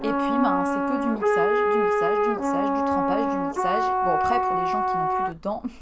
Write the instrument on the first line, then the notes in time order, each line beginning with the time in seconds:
trombone
0.00 C#4
1.21 G#4
2.38 C#4
3.55 F#4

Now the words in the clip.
Et puis, ben, c'est que du mixage, du mixage, du mixage, du trempage, du mixage. Bon, après, pour les gens qui n'ont plus de dents,